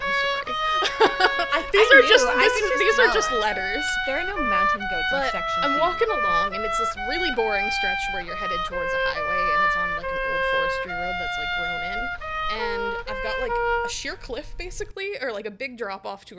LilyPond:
\new Staff \with { instrumentName = "oboe" } { \time 4/4 \tempo 4 = 138 cis''4 dis''4 cis''2 | dis''4 b'4 cis''4 dis''4 | fis''2 d''4 fis''4 | e''2 d''4 e''4 |
fis''4 g''2 dis''4 | c''4 d''2 c''4~ | c''4 f''2. | dis''4 ais'4 c''4 ais'4 | }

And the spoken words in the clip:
I'm sorry. these I are knew. just, I this is- just these are just I letters. There are no mountain goats in section I'm D. walking along, and it's this really boring stretch where you're headed towards a highway, and it's on like an old forestry road that's like grown in. And I've got like a sheer cliff, basically, or like a big drop off to